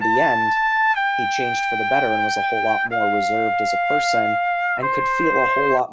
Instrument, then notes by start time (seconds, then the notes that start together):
trumpet
0.00 A5
0.95 G5
2.90 F5
4.82 C5